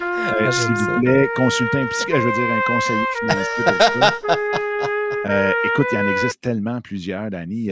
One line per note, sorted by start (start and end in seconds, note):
0.00 1.05 F4
1.06 2.11 A#4
2.11 3.14 C5
3.14 4.20 A#4
4.23 5.27 G#4
5.27 5.79 A#4
5.79 6.32 B4